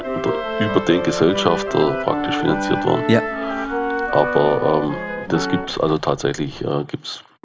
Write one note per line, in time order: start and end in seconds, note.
0.00 0.23 C4
0.00 0.43 G4
0.00 1.23 C5
0.00 0.81 E5
0.24 0.42 A#3
0.42 0.62 A3
0.42 1.23 A4
0.66 0.85 G3
0.85 1.24 F3
0.85 1.66 D5
1.24 1.65 G3
1.24 2.05 G4
1.24 1.65 B4
1.65 2.06 C3
1.65 1.85 C5
1.65 2.06 E5
1.86 2.05 B4
2.05 2.44 D3
2.05 3.28 D4
2.05 2.43 A4
2.05 2.45 F#5
2.43 2.85 G3
2.43 2.83 B4
2.43 2.86 G5
2.85 3.66 A3
2.85 3.45 A4
2.85 3.66 E5
3.28 4.05 C#4
3.48 3.67 G4
3.67 4.09 A#3
3.67 4.87 F#4
3.67 4.07 F#5
4.05 4.86 B3
4.05 4.87 B3
4.05 4.87 D5
4.87 5.26 F3
4.87 5.26 G#3
4.87 5.27 G#4
4.87 5.06 C#5
5.06 5.26 B4
5.26 5.67 F#3
5.26 5.66 C#4
5.26 5.71 F#4
5.26 5.71 A4